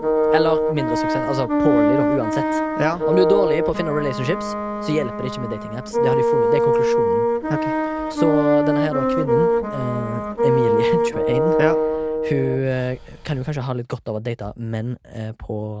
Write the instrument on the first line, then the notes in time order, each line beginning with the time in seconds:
bassoon
0.00 D#3
0.74 D#4
1.47 D4
2.20 D#4
2.98 D#3
3.72 G#3
5.92 A#3
7.41 D#4
8.15 D4
8.90 C4
9.26 A#3
9.61 G#3
10.36 A#3
11.11 D#3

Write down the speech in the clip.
Eller mindre suksess. Altså poorly, da, uansett. Ja, Om du er dårlig på å finne relationships, så hjelper det ikke med datingapps. Det har de funnet, det er konklusjonen. ok. Så denne her da, kvinnen, eh, Emilie, 21, Ja. Hun eh, kan jo kanskje ha litt godt av å date menn eh, på,